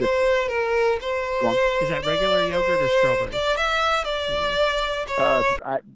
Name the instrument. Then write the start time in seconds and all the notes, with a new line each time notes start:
violin
0.00 C5
0.48 A#4
1.01 C5
2.02 D5
2.51 C5
3.32 D5
3.56 E5
4.04 D5
5.07 C#5